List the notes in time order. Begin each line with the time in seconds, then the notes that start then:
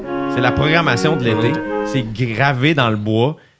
0.00 C#3 C#4 F4 C#5
0.81 F#3 F#4 A#4
1.23 D#3 D#4 A#4 C#5
1.62 G#3 G#4 C5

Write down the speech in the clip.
C'est la programmation de l'été. C'est gravé dans le bois.